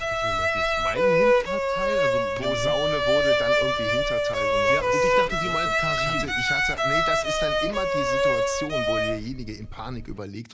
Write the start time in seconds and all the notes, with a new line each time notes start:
0.00 E5
0.95 B4
1.45 C#5
2.42 D5
4.33 C#5
4.81 B4
5.29 E5
6.27 F#5
6.77 E5
7.23 D#5
7.73 C#5
8.69 D#5